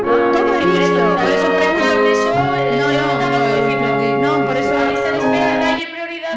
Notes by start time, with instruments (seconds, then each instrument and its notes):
0.00 tuba A#3, trombone C#4, horn F4, trumpet C#5
0.61 tuba F3, horn G#4
1.17 tuba F#3, horn A#4, trumpet D#5
1.75 tuba G#3, trombone C4, horn G#4
2.34 tuba C#3, trombone C#4, trumpet F5
4.65 tuba C#4
5.19 tuba C4, trombone D#4, trumpet G#5